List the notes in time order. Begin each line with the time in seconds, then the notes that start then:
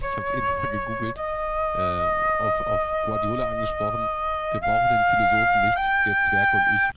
0.01 C#5
1.15 D#5
4.61 F5
5.75 G5